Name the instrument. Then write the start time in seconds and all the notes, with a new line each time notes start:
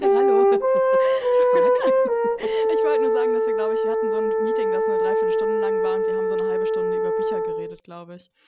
horn
0.01 G4
0.61 C5
1.21 B4
1.80 C5
2.08 A#4
2.40 A4